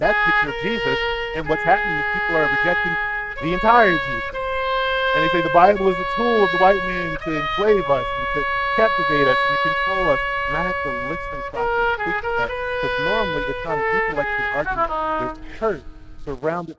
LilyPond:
\new Staff \with { instrumentName = "oboe" } { \time 4/4 \tempo 4 = 125 gis'4 ais'2 gis'4~ | gis'2. cis''4~ | cis''4 c''2. | cis''2. dis''4 |
cis''1~ | cis''1 | ais'4 gis'8 ais'8 b'2~ | b'8 a'4 gis'4 fis'16 e'16 dis'4 | }